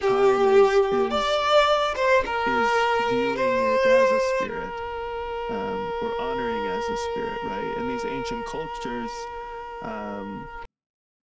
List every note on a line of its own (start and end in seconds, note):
0.01 1.10 G4
1.10 1.94 D5
1.95 2.24 C5
2.25 3.35 A#4
3.35 4.48 C5
4.48 10.64 A#4